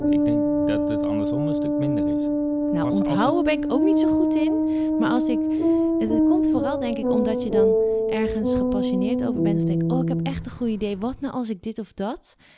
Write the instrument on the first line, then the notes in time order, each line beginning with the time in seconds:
tuba
0.00 D4
3.71 D#4
5.60 E4
6.09 D#4
6.56 C#4
7.02 B3
7.50 A3
8.42 B3
9.34 E3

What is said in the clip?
Ik denk dat het andersom een stuk minder is. Nou, Pas onthouden het- ben ik ook niet zo goed in. Maar als ik. Het, het komt vooral, denk ik, omdat je dan ergens gepassioneerd over bent. Of denk, oh, ik heb echt een goed idee. Wat nou als ik dit of dat?